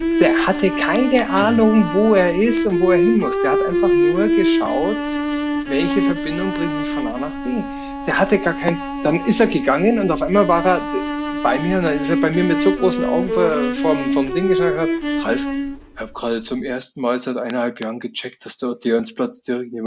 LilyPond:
\new Staff \with { instrumentName = "viola" } { \time 4/4 \tempo 4 = 122 e'4 d'4. cis'8 d'4~ | d'4 e'8 f'4 g'4 f'8~ | f'8 e'4 d'2 cis'8~ | cis'8 d'2 cis'4.~ |
cis'1~ | cis'4 d'2. | cis'4 d'4 b4 a8 b8 | cis'4 fis'4 e'8 d'8 cis'4 | }